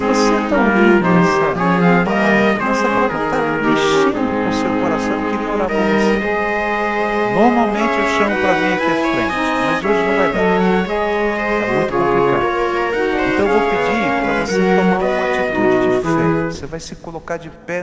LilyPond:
<<
  \new Staff \with { instrumentName = "trumpet" } { \time 4/4 \tempo 4 = 116 gis'4 ais'4 c''4 cis''8 f''8 | dis''4 c''4 ais'2 | gis'2. dis''4~ | dis''2. e''4 |
fis''4 gis''2 e''4 | dis''8 fis''8 dis''2 cis''4~ | cis''4 fis''4 f''2 | fis''4 dis''2 b'4 | }
  \new Staff \with { instrumentName = "viola" } { \time 4/4 dis'4. f'8 g'4 gis'4 | ais'4 gis'2 g'4 | dis'2. ais'4 | c''2. cis''4 |
b'4. cis''8 dis''4 cis''4~ | cis''2 c''4 gis'4 | ais'4. c''8 cis''4. b'8 | ais'4 b'4 fis'4 gis'4 | }
  \new Staff \with { instrumentName = "saxophone" } { \time 4/4 c'4 ais4 dis'4 cis'8 c'8 | ais4 c'8 cis'8 dis'8 ais8 dis'8 cis'8 | c'2. dis'4 | gis'1 |
fis'4 e'4 dis'4 gis'4 | a'4 gis'4. fis'8 f'4~ | f'4 fis'4 gis'4 cis'4 | fis'2 dis'4 e'4 | }
  \new Staff \with { instrumentName = "cello" } { \time 4/4 gis4 g4 f8 dis8 f4 | g4 gis4 dis2 | gis,2 gis4 g4 | gis2. cis'4 |
dis'4 e'4 c'4 cis'4 | fis4 gis2 cis4 | ais4 dis'4 cis'8 b8 ais8 gis8 | fis4 b4 b,4 e4 | }
>>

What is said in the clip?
você está ouvindo essa palavra. E essa palavra está mexendo com o seu coração. Eu queria orar por você. Normalmente eu chamo para vir aqui à frente, mas hoje não vai dar. Está muito complicado. Então eu vou pedir para você tomar uma atitude de fé. Você vai se colocar de pé